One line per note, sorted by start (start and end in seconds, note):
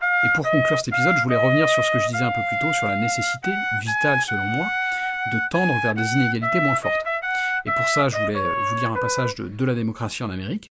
0.00 0.43 F5
0.43 0.85 D#5
0.91 1.28 F5
1.28 2.12 D#5
2.12 3.40 F5
3.42 3.84 F#5
3.85 4.26 G#5
4.26 5.52 F#5
5.52 5.95 G#5
5.95 6.38 F#5
6.41 6.83 E5
6.83 7.04 D#5
7.05 7.21 E5
7.21 7.64 F#5
7.66 8.08 E5
8.12 8.33 D#5
8.34 8.94 C#5
8.94 9.37 B4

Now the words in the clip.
Et pour conclure cet épisode, je voulais revenir sur ce que je disais un peu plus tôt, sur la nécessité, vitale selon moi, de tendre vers des inégalités moins fortes. Et pour ça, je voulais vous lire un passage de De la démocratie en Amérique,